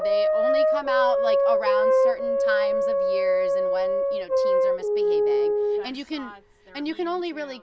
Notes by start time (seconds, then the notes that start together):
0.00 D#5
0.83 C#5
1.62 C5
2.16 C#5
4.29 C5
4.79 G#4